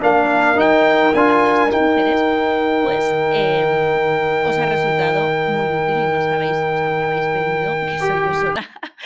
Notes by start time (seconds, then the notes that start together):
0.00 A#3 D4 A#4 F5
0.54 D#4 G5
1.14 D4 F4 G#5
1.69 D#4 G5
2.85 D#3
8.00 G4